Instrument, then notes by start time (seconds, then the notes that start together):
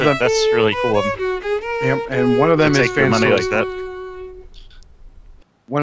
violin
0.00 E5
0.22 A4
0.71 B4
0.94 C#5
1.17 F#4
1.42 G#4
1.61 A#4
2.11 G#4
2.56 F#4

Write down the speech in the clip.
them- that's really cool. Yep. And one of them is take your Fans money Toys. like that. One